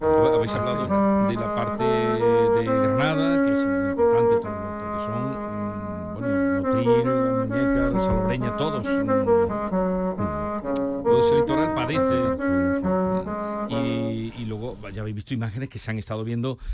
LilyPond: \new Staff \with { instrumentName = "bassoon" } { \time 4/4 \tempo 4 = 136 dis4 gis4 g4 gis4 | a4 ais4 c'4 cis'4~ | cis'4 ais4 gis2~ | gis2 cis'4 c'8 ais8 |
c'4 cis'4 fis4 gis4 | cis'8 c'8 ais8 gis8 fis4 gis4 | cis4 ais4 dis'4 c'4 | cis'4 fis4 gis4 cis4 | }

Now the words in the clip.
Hab- Habéis hablado Acelerar. de la parte de Granada, que es muy importante todo lo, porque son mm, bueno, Motril, Muñécar, Salobreña, todos mm, todo ese litoral padece. Carchuna, sí, sí. Y, y luego ya habéis visto imágenes que se han estado viendo